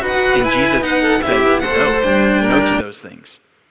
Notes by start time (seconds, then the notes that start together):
0.00 D#4 F#4 B4
0.07 F#5
0.40 E4 G#5
0.80 B3 D#4 F#5
1.01 A4
1.22 C4 E4 G4 E5
1.44 B3
1.59 A3 C5 F#5
1.65 A4
2.03 G3 D4 G5
2.41 A#4